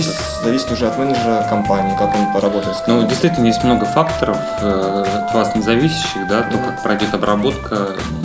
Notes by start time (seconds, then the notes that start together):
0.00 D#5
0.83 F5
1.60 G5
2.41 E5
3.22 F5
4.01 E5
4.79 F5
5.59 G5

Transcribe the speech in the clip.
здесь зависит уже от менеджера компании, как он поработает с Ну, действительно, есть много факторов э, от вас независящих, да, то, как пройдет обработка